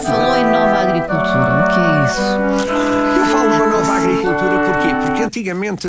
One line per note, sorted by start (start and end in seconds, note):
0.00 1.07 E3
0.00 1.05 B3
0.00 1.07 G4
0.00 1.08 E5
1.07 2.13 F#3
1.07 2.16 A3
1.07 2.65 F#4
1.07 2.13 D5
2.14 2.65 G3
2.14 2.38 B3
2.14 3.19 B4
2.38 2.64 C#4
2.65 3.18 G#3
2.65 3.74 D4
2.65 4.23 E4
3.18 4.23 A3
3.18 5.29 A4
3.74 4.23 C#4
4.23 5.29 D3
4.23 4.76 D4
4.23 5.28 F#4
4.77 5.29 C4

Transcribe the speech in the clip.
Falou em nova agricultura, o que é isso? Eu falo numa nova agricultura porquê? Porque antigamente.